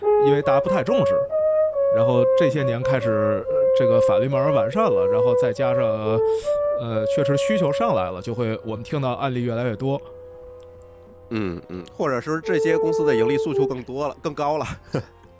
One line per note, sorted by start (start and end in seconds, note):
0.02 0.42 G#4
0.42 0.63 C#5
0.64 0.86 C5
0.86 1.29 C#5
1.29 1.72 D#5
1.72 2.13 C#5
2.13 2.55 C5
2.56 2.77 C#5
2.81 2.99 C5
2.99 3.42 C#5
3.44 4.28 C5
4.28 4.71 C#5
4.73 5.55 B4
5.55 5.98 C#5
6.02 6.43 A4
6.43 6.86 D5
6.87 8.16 C#5
8.16 12.43 B4
12.43 13.50 A4
13.51 13.73 G4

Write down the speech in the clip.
因为大家不太重视，然后这些年开始呃这个法律慢慢完善了，然后再加上呃确实需求上来了，就会我们听到案例越来越多。嗯嗯，或者是这些公司的盈利诉求更多了、更高了。